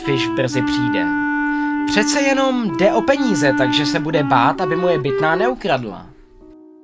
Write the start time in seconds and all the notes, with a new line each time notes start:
0.00 E4
0.48 D4
2.64 E4
3.12 D4
4.08 C#4
4.55 F#4
5.04 G4
5.28 F#4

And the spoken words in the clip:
Fish brzy přijde. Přece jenom jde o peníze, takže se bude bát, aby mu je bytná neukradla.